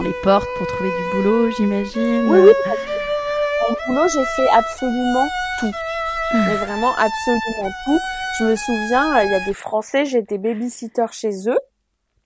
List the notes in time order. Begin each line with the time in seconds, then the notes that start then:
0.00 B4
1.93 C#5
2.87 D5
3.78 E5
4.77 F#5
5.72 E5
6.67 A5
7.64 F#5
8.55 G#5